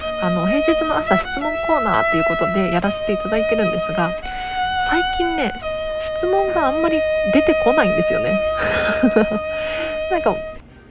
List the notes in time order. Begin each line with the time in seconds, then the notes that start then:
0.00 D#5
1.05 E5
1.24 F#5
1.41 E5
2.82 D#5
4.22 F#5
5.61 D#5